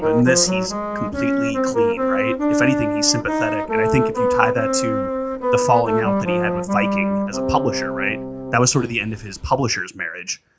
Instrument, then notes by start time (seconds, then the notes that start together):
bassoon
0.00 D#3
0.24 F3
0.46 F#3
0.69 G#3
1.11 C#4
1.53 C4
1.73 A#3
1.95 C4
2.38 D4
3.26 D#4
3.68 A3
4.14 B3
4.54 C4
5.40 B3
5.85 A3
6.03 G3
6.24 F3
6.67 G3
7.30 C3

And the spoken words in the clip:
But in this, he's completely clean, right? If anything, he's sympathetic. And I think if you tie that to the falling out that he had with Viking as a publisher, right? That was sort of the end of his publisher's marriage.